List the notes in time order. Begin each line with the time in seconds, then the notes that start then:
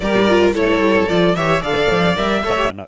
0.00 G3 G4 A#4 D5
0.28 F4
0.53 A3 E4 A4 C#5
0.77 G3
1.08 F3 F4 D5
1.35 E3 G4 C#5 E5
1.61 D3 A4 D5 F5
1.91 F3
2.15 G3 A#4 E5
2.43 A3 A4 C#5
2.56 G4